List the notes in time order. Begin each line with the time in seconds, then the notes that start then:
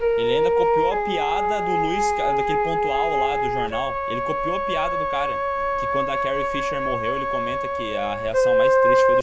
0.00 A#4
0.91 G#4
3.70 C#5
8.32 C5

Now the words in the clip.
Ele ainda copiou a piada do Luiz, daquele pontual lá do jornal. Ele copiou a piada do cara. Que quando a Carrie Fisher morreu, ele comenta que a reação mais triste foi do